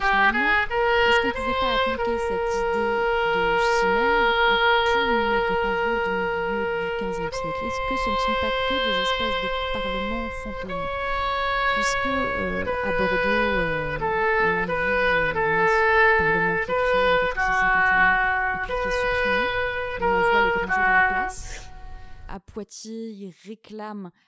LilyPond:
\new Staff \with { instrumentName = "oboe" } { \time 4/4 \tempo 4 = 90 g'8 gis'8 ais'4 c''4 ais'4~ | ais'1~ | ais'2. c''4~ | c''1 |
cis''2. b'4~ | b'4 a'4 b'4 a'4~ | a'4 b'4 fis'2 | b'2 ais'4 fis'4 | }